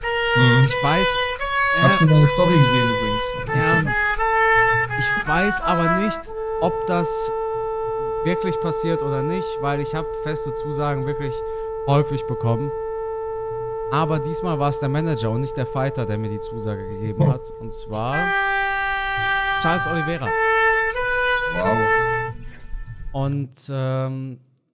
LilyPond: \new Staff \with { instrumentName = "oboe" } { \time 4/4 \tempo 4 = 86 ais'4 b'4 cis''4 b'4~ | b'4 a'8 gis'8 a'4 gis'8 fis'8 | e'4 a'2.~ | a'1~ |
a'1~ | a'1~ | a'2 g'2~ | g'4 a'4 b'4 a'4 | }